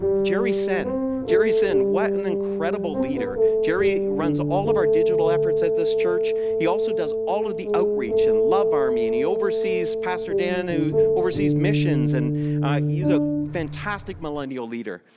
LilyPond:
\new Staff \with { instrumentName = "tuba" } { \time 4/4 \tempo 4 = 143 g2 c'4 a4 | g2. c'8 b8 | a4 g4 d4 a4~ | a1~ |
a2~ a16 gis4 a8.~ | a1~ | a8 g8 fis8 d8 a4 d4~ | d2. d'4 | }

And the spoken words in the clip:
Jerry Sen. Jerry Sen, what an incredible leader. Jerry runs all of our digital efforts at this church. He also does all of the outreach and Love Army, and he oversees Pastor Dan, who oversees missions, and uh, he's a fantastic millennial leader.